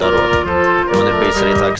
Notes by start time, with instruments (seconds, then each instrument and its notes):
0.00 bassoon A#3, clarinet F4, oboe A#4, flute D5
0.43 bassoon F3, oboe A4, flute C5
0.86 bassoon A#3, oboe A#4, flute D5
1.10 bassoon A3
1.33 bassoon G3, clarinet G4, flute D#5